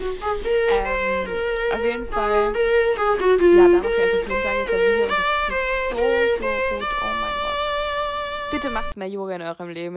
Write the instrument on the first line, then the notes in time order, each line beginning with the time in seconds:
viola
0.00 F#4
0.21 G#4
0.44 A#4
0.85 C5
1.26 A#4
2.11 G#4
2.54 A#4
2.97 G#4
3.20 F#4
3.38 F4
3.83 A#4
4.29 C5
4.67 A#4
5.09 D5
5.50 C5
5.97 A#4
6.41 C5
6.80 D5